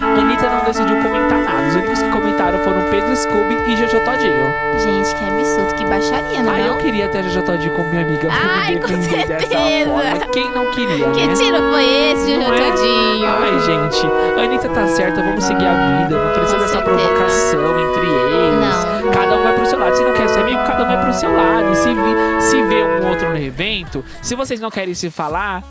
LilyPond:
<<
  \new Staff \with { instrumentName = "flute" } { \time 4/4 \tempo 4 = 82 a'4 e''2 fis''4~ | fis''1~ | fis''1~ | fis''1~ |
fis''4 dis''4 e''4 fis''4 | gis''4 fis''4 e''2 | dis''4 e''4 fis''4 dis''4 | e''4. d''8 cis''4 b'4 | }
  \new Staff \with { instrumentName = "oboe" } { \time 4/4 e'4 a'2.~ | a'1~ | a'1~ | a'2 b'4 cis''4~ |
cis''4 b'2.~ | b'4 ais'4 b'4 cis''4 | b'2 cis''4 b'4~ | b'4 a'8 gis'8 a'4. gis'8 | }
  \new Staff \with { instrumentName = "clarinet" } { \time 4/4 cis'8 b8 cis'8 d'8 e'8 cis'8 d'4~ | d'1~ | d'1~ | d'2. cis'4~ |
cis'4 fis'4 gis'4 fis'4 | e'8 dis'8 cis'4 gis'4 fis'4~ | fis'4 gis'4 fis'2 | b4 e'2. | }
  \new Staff \with { instrumentName = "bassoon" } { \time 4/4 a8 gis8 a8 b8 cis'8 a8 d'4~ | d'4 d2.~ | d1~ | d4 d'4 b4 ais4~ |
ais4 b4 gis4 dis4 | e4 fis4 gis4 ais4 | b4 ais8 gis8 ais4 b8 a8 | gis8 fis8 e4 a4 e4 | }
>>